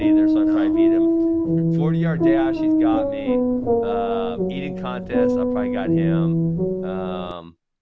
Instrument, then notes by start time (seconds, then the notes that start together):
tuba
0.00 D#4
0.73 E4
1.45 E3
2.20 E4
2.55 D#4
2.93 C#4
3.26 B3
3.66 A#3
4.36 F#3
5.13 B3
5.84 E3
6.57 F#3